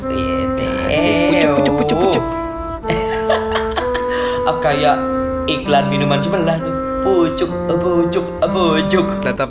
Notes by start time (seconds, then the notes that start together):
0.00 C4
0.93 D4
1.87 E4
2.82 A3
3.77 B3
4.68 C4
5.63 G3
6.58 C4
7.48 F3
8.45 G3